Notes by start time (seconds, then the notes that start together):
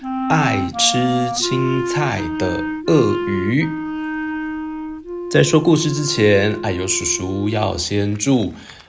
0.00 C4
0.71 A#3
1.40 F4
2.13 D#4
2.82 F4
3.57 D#4
5.01 F4